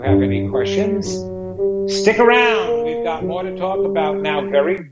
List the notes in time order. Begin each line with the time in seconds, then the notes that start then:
0.04 G2
0.51 G3
1.05 F#3
1.57 G3
2.14 A3
2.65 A#3
3.21 F#3
3.72 G3